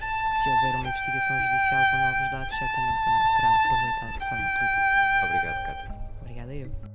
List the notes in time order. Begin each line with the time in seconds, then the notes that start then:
0.00 A5
0.84 G5
2.50 A5
4.20 G5